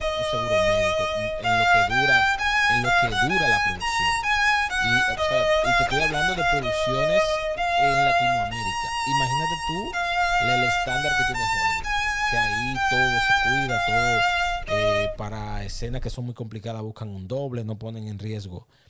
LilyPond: \new Staff \with { instrumentName = "violin" } { \time 4/4 \tempo 4 = 127 dis''2. f''4 | g''4 gis''4 f''8 fis''8 gis''4 | ais''4 gis''4 fis''4 dis''4 | f''8 g''16 gis''16 fis''8 f''8 dis''2 |
f''2 ais''2~ | ais''4 f''2 fis''4 | a''4 gis''2 g''4~ | g''4 f''2 dis''4 | }